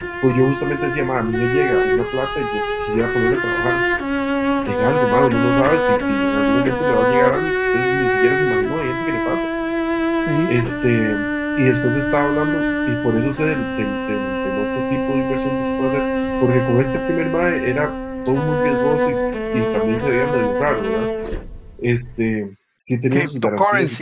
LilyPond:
\new Staff \with { instrumentName = "cello" } { \time 4/4 \tempo 4 = 90 f'2 fis'4 gis'4~ | gis'8 fis'8 f'4 cis'4 b4 | cis'8 b8 cis'4 b4 fis'4~ | fis'4 e'2. |
d'1 | c'1~ | c'2.~ c'8 b8~ | b4 a4 b4 a4 | }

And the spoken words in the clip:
Pues yo justamente decía, madre, a mí me llega una plata y yo quisiera ponerla a trabajar en algo, madre, uno no sabe si, si en algún momento le va a llegar algo que usted ni siquiera se imaginó, hay gente que le pasa. Este, y después estaba hablando, y por eso sé del, del, del, otro tipo de inversión que se puede hacer, porque con este primer MAE era todo muy riesgoso y, y también se veía medio raro, ¿verdad? Este, sí tenía sus garantías.